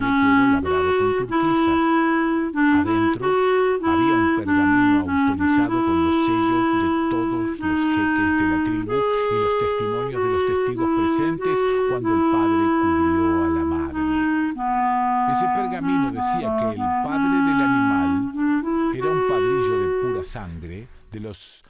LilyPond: \new Staff \with { instrumentName = "clarinet" } { \time 4/4 \tempo 4 = 95 cis'4 fis'4 e'2 | d'8 e'8 fis'4 e'4 d'4 | cis'8 d'8 e'2. | dis'2 gis'2 |
fis'4 e'4 fis'4 e'4~ | e'2 dis'4 b4~ | b4 cis'8 b8 a8 b8 cis'4~ | cis'4 d'8 e'8 fis'2 | }